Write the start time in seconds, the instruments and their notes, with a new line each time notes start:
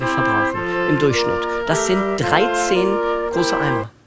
0.00 bassoon C4, clarinet E4, oboe G4, flute C5
0.53 bassoon F3, clarinet F4, oboe A4
1.07 bassoon A#3, oboe A#4, flute D5
1.65 bassoon A3, clarinet G4, flute E5
1.92 bassoon G3
2.20 bassoon A3, clarinet F4, oboe C5, flute F5
2.73 bassoon A#3, oboe A#4, flute D5
3.31 clarinet E4, oboe G4, flute C5